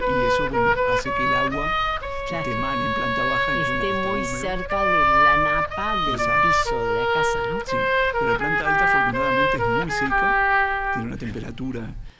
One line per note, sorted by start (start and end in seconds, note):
0.00 0.49 B4
0.52 0.76 A#4
0.76 1.00 B4
1.04 1.50 C#5
1.50 1.99 D#5
2.01 4.69 C#5
4.69 5.67 D5
5.70 6.18 D#5
6.18 6.65 D5
6.65 7.63 A#4
7.67 8.13 C5
8.13 8.38 A#4
8.39 8.63 G#4
8.63 9.13 G4
9.13 9.58 C5
9.58 9.83 A#4
9.88 10.09 G#4
10.09 11.07 G4